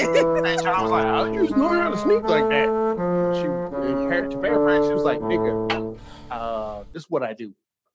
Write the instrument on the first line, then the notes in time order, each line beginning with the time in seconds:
bassoon
0.00 E3
0.75 A2
1.49 G#3
2.22 A3
2.96 F3
3.69 C#3
4.45 D3
5.19 A2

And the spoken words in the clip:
and Jon was like, "How do you know how to sneak like that?" And she, Yeah. par- to paraphrase, she was like, "Nigga, uh, this is what I do."